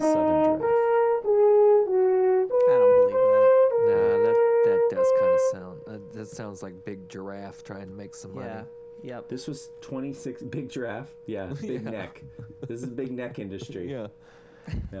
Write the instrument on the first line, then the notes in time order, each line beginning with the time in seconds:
horn
0.00 D#4
0.60 A#4
1.24 G#4
1.86 F#4
2.49 B4
3.11 C5
3.71 A#4
4.95 C5
5.56 A#4